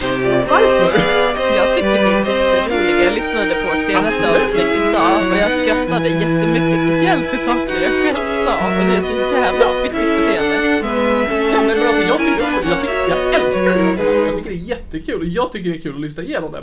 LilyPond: <<
  \new Staff \with { instrumentName = "violin" } { \time 4/4 \tempo 4 = 133 c''8 d''8 dis''4 f''4 dis''4 | d''4 dis''4 f''4 g''4~ | g''4 gis''4 e''4 fis''4~ | fis''4 gis''2.~ |
gis''4 fis''4 e''2 | dis''2 e''4 fis''4 | e''2 fis''4 gis''8 f''16 gis''16 | fis''8 e''8 dis''4 cis''4 b'4 | }
  \new Staff \with { instrumentName = "violin" } { \time 4/4 g'4 c''4 d''4 c''4 | b'4 c''4 ais'2~ | ais'4 gis'2 cis''4 | b'1~ |
b'2. ais'4 | b'2 a'2 | b'4 a'2 ais'8 b'8 | cis''4. b'4 ais'8 gis'4 | }
  \new Staff \with { instrumentName = "viola" } { \time 4/4 dis'8 f'8 g'4 gis'4 g'4~ | g'2 f'4 dis'4~ | dis'2 e'2 | dis'4 e'2.~ |
e'4 fis'4 gis'4 fis'4~ | fis'2 e'4 d'4 | b4 cis'4 d'4 e'8 d'8 | cis'8 fis'2 e'8 dis'4 | }
  \new Staff \with { instrumentName = "cello" } { \time 4/4 c4 c'4 b4 c'4 | g4 c'4 d'4 dis'4~ | dis'4 c'4 cis'8 gis8 a8 fis8 | b4 e2. |
e'4 dis'4 cis'4 fis4 | b2 cis'4 d'4 | gis4 a4 d'4 cis'8 b8 | ais4 b4 fis4 gis4 | }
>>